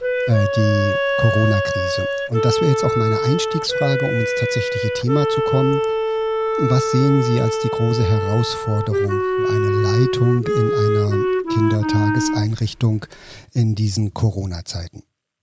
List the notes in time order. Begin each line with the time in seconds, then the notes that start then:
0.00 B4
0.31 C#5
2.32 A4
3.68 B4
5.06 A4
8.91 G4
9.07 F#4
10.42 G#4
11.07 F#4
11.44 E4
11.78 D#4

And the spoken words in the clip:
äh, die Corona-Krise. Und das wäre jetzt auch meine Einstiegsfrage, um ins tatsächliche Thema zu kommen. Was sehen Sie als die große Herausforderung für eine Leitung in einer Kindertageseinrichtung in diesen Corona-Zeiten?